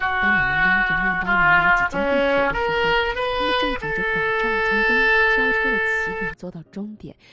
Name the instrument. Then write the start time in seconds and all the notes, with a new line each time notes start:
oboe
0.00 F#4
1.25 F4
1.92 C#4
2.53 A#4
3.15 B4
3.81 A4